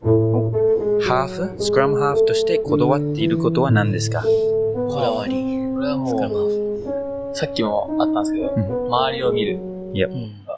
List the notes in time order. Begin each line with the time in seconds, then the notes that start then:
0.03 A2
0.52 A3
0.79 G#3
1.04 F#3
1.58 G#3
2.12 A3
2.66 D3
3.17 E3
3.67 A2
4.22 A3
4.74 B3
5.25 C4
6.28 G#3
6.85 C#4
7.88 D#4
8.42 C#4
8.69 B3
8.95 A#3
9.22 G#3
9.45 F#3